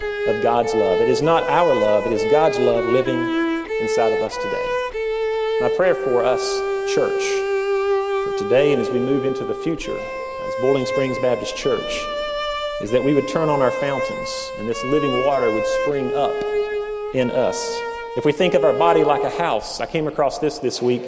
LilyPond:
\new Staff \with { instrumentName = "violin" } { \time 4/4 \tempo 4 = 98 gis'4 a'4 b'4. a'8 | gis'8 fis'8 e'4 a'4 b'4 | a'4. g'2~ g'8~ | g'1 |
c''2. d''4~ | d''4 c''2. | cis''4 c''4 gis'2 | ais'2 gis'2 | }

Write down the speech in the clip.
of God's love. It is not our love, it is God's love living inside of us today. My prayer for us, church, for today and as we move into the future, as Boiling Springs Baptist Church, is that we would turn on our fountains and this living water would spring up in us if we think of our body like a house, I came across this this week,